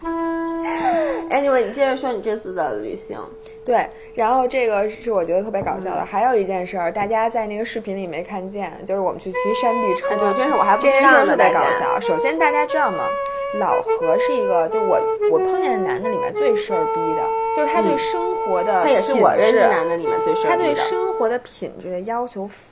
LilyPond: \new Staff \with { instrumentName = "saxophone" } { \time 4/4 \tempo 4 = 90 e'2 a'2~ | a'1~ | a'1~ | a'2 b'4 cis''4~ |
cis''4 b'4 ais'8 b'8 cis''4~ | cis''8 b'16 a'16 b'4 a'8. gis'16 fis'4 | b'8 gis'8 a'2.~ | a'4 b'4 a'2 | }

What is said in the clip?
Anyway，你接着说你这次的旅行。对，然后这个是我觉得特别搞笑的。还有一件事儿，大家在那个视频里没看见，就是我们去骑山地车。哎，对，这事我还不知道呢，件事特别。搞笑。首先，大家知道吗？老何是一个，就我我碰见的男的里面最事儿逼的，就是他对嗯生活的、他也是我认识男的里面最事他对儿逼的。生活的品质的要求